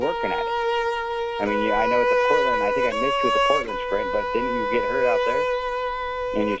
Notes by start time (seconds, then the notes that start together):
0.00 A#4
1.46 B4
2.91 C#5
3.68 B4